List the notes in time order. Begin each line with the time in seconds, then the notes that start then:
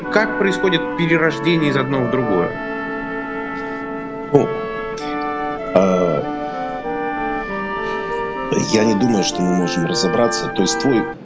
0.00 B2 D4 F#4 B4
0.62 B3
0.95 G#4
1.22 A3 E4 A4 C#5
1.59 G3
1.88 F#3 A3 D5
2.17 D3 B3
2.48 A3 C#4 E5
4.33 A4 C#5
4.97 D4 D5 F#5
5.57 C#4 E5
6.19 D4 D5 F#5
6.50 C4
6.81 A#3 D4 G5
7.15 A3
7.45 G3 G4 A#5
7.73 A3
8.07 A#3
8.34 C4
8.68 D4 F4 A5
8.99 E4 G5
9.28 F4 A4 F5
9.59 C4 G5
9.89 A#3 D5
10.23 A3
10.51 A#3 E4 G4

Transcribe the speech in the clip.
как происходит перерождение из одного в другое? Ну, а, я не думаю, что мы можем разобраться. То есть твой